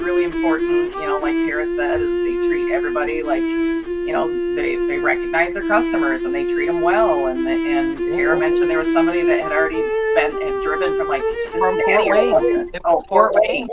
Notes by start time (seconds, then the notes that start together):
0.00 F4
0.32 E4
0.58 F4
0.93 G4
1.22 E4
1.51 F4
3.24 E4
3.85 F4
5.61 E4
6.18 F4
7.35 E4
7.98 F4
8.84 E4
9.11 F4
9.42 G4
9.73 A4
10.31 G4
11.19 A4
11.34 A#4
11.51 A4
12.07 G4
12.39 F4